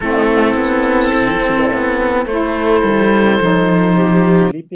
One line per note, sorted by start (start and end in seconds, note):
0.00 0.54 A3
0.00 2.28 C4
0.00 2.25 E4
0.00 2.24 A4
0.54 1.11 B3
1.14 1.70 C4
1.73 2.25 B3
2.25 2.82 A3
2.25 3.41 E4
2.25 3.95 A4
2.25 4.51 C5
2.82 3.39 G3
3.40 4.51 F3
3.40 4.51 D#4
3.95 4.51 G4